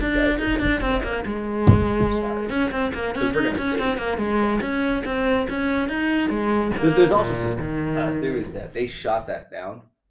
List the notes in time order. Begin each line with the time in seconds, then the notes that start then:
0.00 D4
0.39 D#4
0.59 D4
0.80 C4
1.03 A#3
1.25 G#3
2.49 C#4
2.70 C4
2.93 A#3
3.15 C#4
3.34 D#4
3.57 C#4
3.78 C4
3.97 A#3
4.17 G#3
4.61 C#4
5.05 C4
5.49 C#4
5.88 D#4
6.29 G#3
6.77 A#3
7.15 A#2
7.58 D#3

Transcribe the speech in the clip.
You guys are gonna be our sorry, because we're gonna save these guys. There- There's also uh, theories that they shot that down